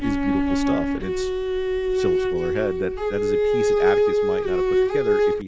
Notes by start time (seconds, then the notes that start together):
0.00 C#4
1.01 F#4
2.97 G#4
4.44 F#4
4.89 G#4